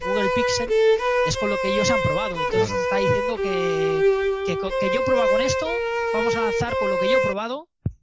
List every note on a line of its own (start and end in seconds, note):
0.00 0.67 B4
0.68 0.98 A4
0.98 1.32 B4
1.33 2.33 C5
2.35 2.50 B4
2.50 2.67 A4
2.67 3.34 B4
3.36 4.68 G4
4.68 5.64 C5
5.64 6.64 A#4
6.68 7.33 C5